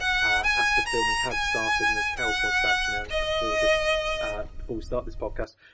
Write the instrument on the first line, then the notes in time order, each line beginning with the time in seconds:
violin
0.00 F#5
0.43 G#5
0.85 A#5
1.31 G#5
2.16 F#5
3.10 D#5